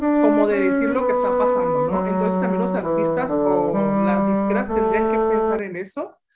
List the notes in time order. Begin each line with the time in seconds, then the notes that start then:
0.00 D4
0.49 C#4
0.97 B3
1.89 F#3
2.82 E3
3.27 D3
3.72 G3
4.67 A3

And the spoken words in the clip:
como de decir lo que está pasando, ¿no? Entonces también los artistas o las disqueras tendrían que pensar en eso